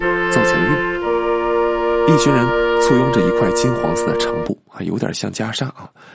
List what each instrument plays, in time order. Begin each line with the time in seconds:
0.00 bassoon F3, clarinet F4, oboe A4, flute C5
1.01 bassoon A#3, oboe A#4, flute D5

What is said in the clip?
奏起了乐。一群人簇拥着一块金黄色的长布还，有点像袈裟啊，